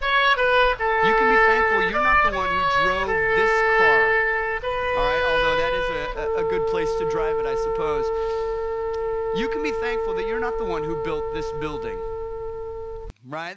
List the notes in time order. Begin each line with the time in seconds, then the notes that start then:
0.01 C#5
0.36 B4
0.79 A4
1.93 D5
2.31 C#5
3.06 A4
4.62 B4
6.14 A4